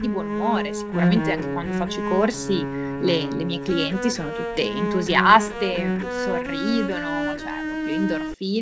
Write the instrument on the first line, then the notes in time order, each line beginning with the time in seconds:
cello
0.01 G#3
0.92 F3
1.15 D#3
1.40 C#3
1.65 F#3
1.86 G#3
2.32 C#3
3.68 C#4
3.92 B3
4.16 A#3
4.60 G#3
5.09 F#3
5.30 G#3
5.50 A#3
5.77 F#3
6.02 B3
6.45 C#4
6.91 D4
7.38 D#4